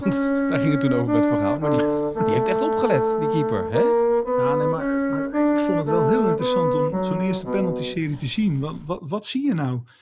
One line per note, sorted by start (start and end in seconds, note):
0.00 1.06 C#4
1.06 1.59 D4
1.60 2.13 D3
2.14 3.71 A3
3.71 4.24 A#3
4.24 4.76 B3
4.76 5.29 C#4
5.32 5.85 D4
5.85 6.37 A3
6.37 6.91 B3
6.91 7.42 F#3
7.42 7.95 B2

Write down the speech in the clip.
Want daar ging het toen over met het verhaal. Maar die, die heeft echt opgelet, die keeper, hè? Ja, nee, maar, maar ik vond het wel heel interessant om zo'n eerste penalty-serie te zien. Wat, wat, wat, zie je nou?